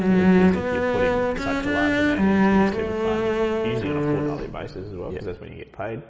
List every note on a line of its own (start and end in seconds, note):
0.00 0.54 F#3
0.54 1.36 B3
1.38 1.63 C#4
1.63 2.17 D4
2.17 2.72 G3
2.72 3.81 A3
3.83 4.37 D3